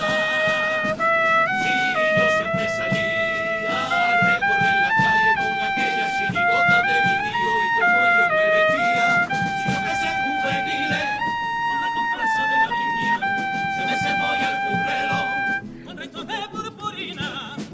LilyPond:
\new Staff \with { instrumentName = "trumpet" } { \time 4/4 \tempo 4 = 123 dis''2 e''4 fis''4 | dis''4 e''2. | f''4 g''4 a''4 g''4~ | g''4 f''4 g''8. gis''16 ais''4 |
f''4 dis''4 f''4 g''4~ | g''2~ g''8 gis''8 ais''4~ | ais''4 a''4 ais''4 g''4~ | g''1 | }